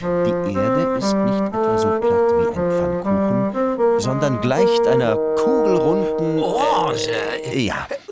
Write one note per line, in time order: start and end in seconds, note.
0.01 0.52 F3
0.53 1.00 C4
1.00 1.50 G3
1.51 2.00 A3
2.00 2.50 A#3
2.55 3.03 F3
3.03 3.52 G3
3.52 3.77 C4
3.77 4.01 A#3
4.01 4.52 G#3
4.55 5.03 A#3
5.03 7.55 D#3